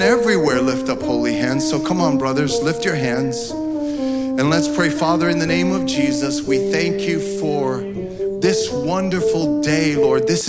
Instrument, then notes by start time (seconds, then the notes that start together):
tuba
0.00 A#3
0.50 C4
1.01 D4
1.49 D#4
1.97 C4
2.49 A#3
3.49 D#4
3.73 D4
3.97 C4
4.49 D4
4.95 D#4
5.21 D4
5.46 C4
5.93 D4
6.46 G3
7.96 F#3
8.17 G3
8.41 A3
8.70 B3
8.90 C#4
9.18 A3
9.40 D4
9.94 A3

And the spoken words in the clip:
everywhere lift up holy hands. So come on, brothers, lift your hands and let's pray. Father, in the name of Jesus, we thank you for this wonderful day, Lord. This